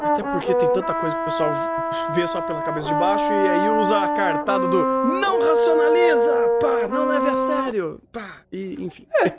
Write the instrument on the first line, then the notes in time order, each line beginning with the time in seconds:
trombone
0.00 D4
0.22 C#4
0.44 B3
0.79 E4
2.85 D4
4.45 C4
5.27 A#3
6.88 C4